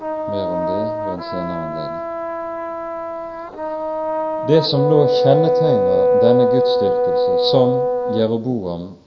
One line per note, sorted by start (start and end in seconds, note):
0.00 1.17 D#4
1.17 3.52 E4
3.53 4.70 D#4
4.70 8.22 B3